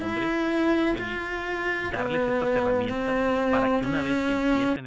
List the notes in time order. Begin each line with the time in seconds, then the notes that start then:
0.00 E4
0.97 F4
1.94 B3
2.88 C4
3.83 C#4